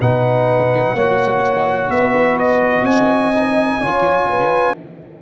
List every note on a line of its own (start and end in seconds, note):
0.00 0.93 B2
0.00 0.96 D#4
0.00 0.95 B4
0.00 1.90 F#5
0.93 1.88 A#3
0.93 3.33 F#4
0.93 1.90 C#5
1.89 2.82 B3
1.89 2.85 B4
1.89 2.37 E5
2.38 2.85 D#5
2.82 3.77 C4
2.82 3.80 D#5
2.82 4.73 G#5
3.33 3.81 D#4
3.79 4.73 C#4
3.79 4.73 F4
3.79 4.28 C#5
4.29 4.73 B4